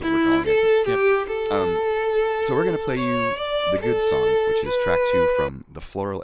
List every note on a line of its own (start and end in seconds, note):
0.02 0.45 E4
0.45 0.84 A4
0.84 1.27 G4
1.27 2.96 A4
2.96 3.36 C#5
3.36 3.79 D5
3.81 4.65 A4
4.65 5.49 B4